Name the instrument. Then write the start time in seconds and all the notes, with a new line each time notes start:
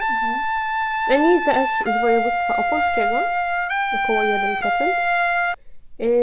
trumpet
0.00 A5
1.85 F5
3.69 G5
4.62 F5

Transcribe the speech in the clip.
Mhm. Najmniej zaś z województwa opolskiego, około 1%. Y,